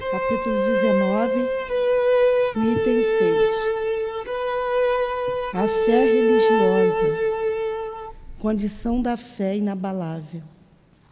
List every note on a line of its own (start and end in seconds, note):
0.00 1.68 C5
1.68 2.53 B4
2.53 4.25 A4
4.26 5.53 B4
5.53 8.10 A4